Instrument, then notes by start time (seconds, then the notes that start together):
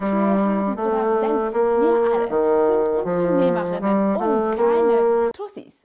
bassoon
0.00 G3
0.76 A3
1.52 A#3
2.29 D#3
3.04 F3
3.80 G3
4.18 A3
4.56 A#3